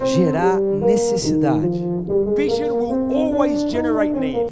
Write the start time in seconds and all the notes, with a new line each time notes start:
0.00 C4
0.40 G3
0.81 A#3
1.23 D#3
1.61 F3
2.08 G3
2.25 G#3
2.48 A#3
2.89 C4
3.31 D4
3.73 D#4
3.93 D4
4.13 C4
4.33 A#3